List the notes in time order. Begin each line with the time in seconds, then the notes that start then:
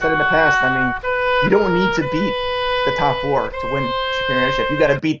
0.00 F#4
1.02 B4
1.50 A#4
2.00 B4
3.52 C5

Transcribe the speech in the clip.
said in the past. I mean, you don't need to beat the top four to win the premiership. You got to beat